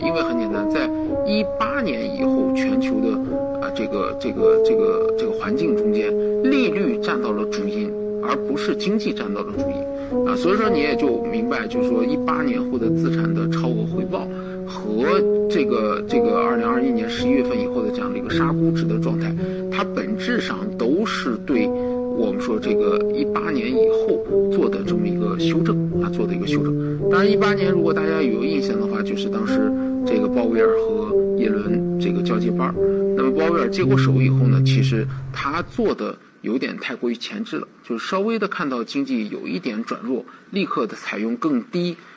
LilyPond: \new Staff \with { instrumentName = "tuba" } { \time 4/4 \tempo 4 = 55 e'8 dis'8 cis'4 c'4 cis'4 | a4 gis2.~ | gis8. cis'8 b8 ais4 b4 e16~ | e8. fis4 gis4 ais4 b16~ |
b8. e4 fis2 b16~ | b8. gis4 a8 g8 f8 e8 f16~ | f16 d8 g2~ g16 c'8 b8 | a8 g8 f4 g4 c4 | }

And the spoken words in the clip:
因为很简单，在一八年以后，全球的啊这个这个这个这个环境中间，利率占到了主因，而不是经济占到了主因啊。所以说你也就明白，就是说一八年获得资产的超额回报和这个这个二零二一年十一月份以后的这样的一个杀估值的状态，它本质上都是对我们说这个一八年以后。做的这么一个修正啊，做的一个修正。当然，一八年如果大家有印象的话，就是当时这个鲍威尔和耶伦这个交接班儿。那么鲍威尔接过手以后呢，其实他做的有点太过于前置了，就是稍微的看到经济有一点转弱，立刻的采用更低